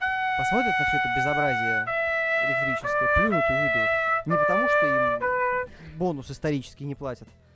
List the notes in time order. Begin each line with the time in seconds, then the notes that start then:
0.00 F#5
1.86 E5
2.83 D5
3.31 E5
4.30 D5
5.20 B4